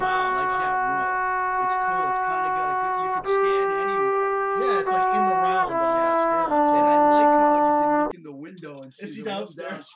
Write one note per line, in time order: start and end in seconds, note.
0.00 3.23 F#4
3.24 4.86 G4
4.86 5.67 F#4
5.68 6.48 E4
6.48 8.10 D4